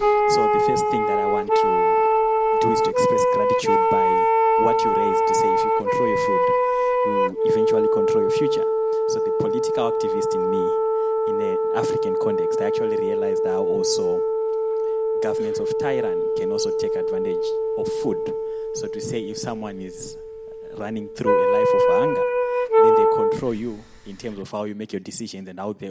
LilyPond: \new Staff \with { instrumentName = "saxophone" } { \time 4/4 \tempo 4 = 82 gis'2 a'2 | b'4 a'2. | b'2 a'2~ | a'1~ |
a'1~ | a'1~ | a'1~ | a'4 b'2 a'4 | }